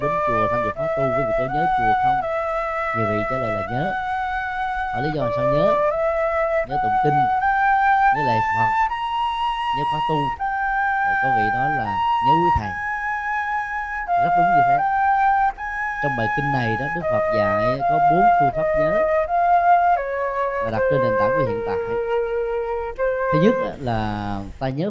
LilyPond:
\new Staff \with { instrumentName = "flute" } { \time 4/4 \tempo 4 = 81 d''4 e''4 fis''4 e''4~ | e''4 fis''2 d''4 | e''4 fis''4 g''4 a''4 | ais''2 g''2 |
ais''4 gis''2 f''4 | g''4 gis''2 dis''4 | f''4 dis''4 f''4 cis''4 | c''4 ais'2 c''4 | }